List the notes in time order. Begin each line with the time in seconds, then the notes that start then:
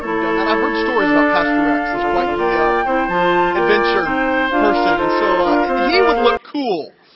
0.00 A3 E4 A4 C#5
0.94 D4 D5
1.42 F5
1.91 F4
2.01 D3
2.15 C4
2.25 D3
2.38 A#3 D5 G5
2.85 C4 E4 C5
3.08 F3 F4 A5
3.54 A#3 D5 G5
4.02 C4 D#4 C5
4.50 D4 F4 F5
4.74 A#4
4.97 D#4 A4 C5
5.43 D4 A#4 F5
5.67 C4 C5
5.91 A#3 A#4 D5
6.16 G#4 C5